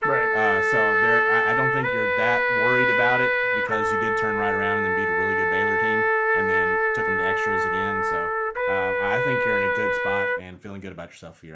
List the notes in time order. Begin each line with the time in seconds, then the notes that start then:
0.02 A4
1.83 B4
3.70 A4
8.55 B4